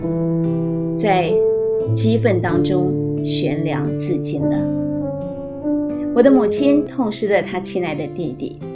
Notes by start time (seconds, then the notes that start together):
0.00 E3
1.25 A3
1.85 A2
2.49 D3
4.40 D4
5.00 C#4
5.62 D4
6.25 G#3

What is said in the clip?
在激愤当中悬梁自尽了。我的母亲痛失了她亲爱的弟弟，